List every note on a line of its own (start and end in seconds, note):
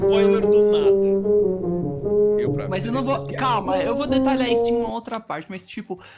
0.00 0.39 G3
0.41 0.82 G#3
0.82 1.22 G3
1.22 1.42 G#3
1.42 1.62 F#3
1.62 1.82 F3
1.82 2.02 C#3
2.04 2.44 G#3
2.46 3.65 C#3
3.65 4.06 C#4
4.08 4.47 C4
4.47 4.88 A#3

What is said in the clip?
spoiler do nada? Eu pra Mas eu não vou. Calma, eu vou detalhar isso em uma outra parte, mas tipo.